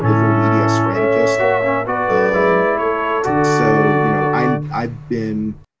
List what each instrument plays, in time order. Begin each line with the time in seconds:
0.00 tuba A2, trombone C#4, horn E4, trumpet A4
0.93 tuba A3, horn C#5, trumpet E5
1.38 tuba A#3, trombone F#4
1.62 trombone C#4
1.86 tuba B3, trombone F#4, horn B4, trumpet D5
2.08 tuba A3
2.32 tuba G#3, trombone E4
2.78 tuba A3, horn A4, trumpet C#5
3.23 tuba D3, trombone F#4, trumpet D5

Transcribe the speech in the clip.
digital media strategist. Um, so you know, I'm I've been